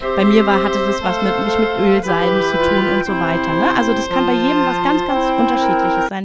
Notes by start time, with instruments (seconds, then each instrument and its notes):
0.00 bassoon C4, clarinet G4, oboe C5, flute E5
1.00 bassoon A3, clarinet A4, flute F5
2.02 bassoon E3, clarinet G4, oboe B4, flute G5
2.57 clarinet F4
3.04 bassoon C3, clarinet E4, oboe C5
4.08 bassoon F3, clarinet F4, flute A5
5.07 bassoon C4, clarinet E4, flute G5
5.61 oboe A#4